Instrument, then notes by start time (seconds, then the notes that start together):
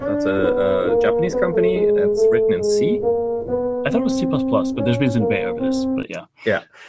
tuba
0.00 D4
0.42 B3
0.87 A#3
1.32 B3
1.52 A3
1.74 G#3
2.16 A3
2.57 G#3
3.02 A#3
3.47 B3
3.89 C4
4.76 C#4
5.20 A#3
5.59 C4